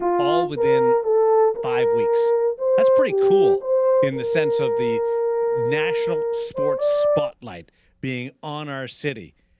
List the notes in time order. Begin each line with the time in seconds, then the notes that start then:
0.00 F4
0.56 A#4
1.03 A4
1.55 A#4
2.58 C5
3.08 G4
3.60 C5
4.12 A#4
6.54 C5
6.78 D5